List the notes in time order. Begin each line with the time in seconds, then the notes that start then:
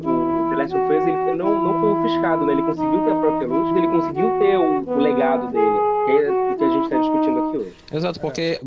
0.00 E4
0.67 F#4
1.38 E4
2.74 D#4
3.45 E4
4.12 F#4
4.83 B3
5.52 G#4
6.23 F#4
6.55 E4
6.88 D#4